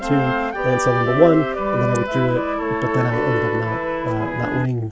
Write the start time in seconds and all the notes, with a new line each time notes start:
0.00 A3 C4 C5 F5
0.52 B3 G4 D5 G5
1.04 C4 E5
1.30 C5
1.53 G3 B4 D5
2.06 G#3 E4 E5
2.34 D5
2.56 A3 A4 C#5
3.09 D3 F#4 B4
3.63 E3 E4
4.14 E2 G#4
4.40 D4